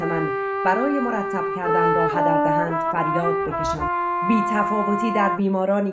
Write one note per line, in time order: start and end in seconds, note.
0.00 1.61 G4
1.64 2.14 A4
2.14 2.68 D4
2.68 2.95 E4
2.96 3.22 F4
3.22 3.49 G4
3.51 3.78 E4
3.79 5.40 F4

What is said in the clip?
من برای مرتب کردن را هدر دهند فریاد بکشم. بی تفاوتی در بیمارانی